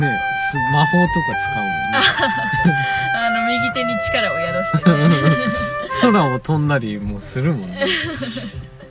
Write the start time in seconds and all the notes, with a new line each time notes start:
0.00 G5
0.54 A5
1.07 A#5
1.32 G5
2.14 A5
2.66 G5
3.20 F5
3.74 E5
4.81 D5
5.88 C5